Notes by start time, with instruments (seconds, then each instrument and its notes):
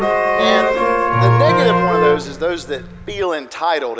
0.00 double bass G#3, trombone F#4, violin C5, trumpet D#5
0.37 double bass A3
0.74 double bass A#3, trombone F4, trumpet C#5
1.12 double bass A#2, violin A#4
1.47 double bass F3, trumpet C5
1.87 violin A4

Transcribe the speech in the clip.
And the negative one of those is those that feel entitled.